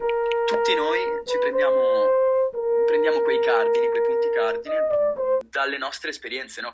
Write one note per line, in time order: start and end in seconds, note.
0.00 1.26 A#4
1.27 1.52 B4
1.52 2.53 C5
2.53 4.66 A#4
4.66 4.91 D#5
4.91 5.16 D5
5.16 5.41 C5